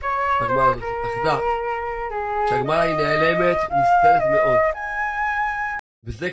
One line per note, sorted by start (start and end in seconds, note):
0.01 0.48 C#5
0.48 0.74 C5
0.80 2.10 A#4
2.10 2.63 G#4
2.64 3.69 D#5
3.69 4.19 F5
4.19 4.72 D#5
4.74 5.79 G#5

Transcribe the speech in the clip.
בגמרא הזאת. אך דע, שהגמרא היא נעלמת, נסתרת מאוד. וזה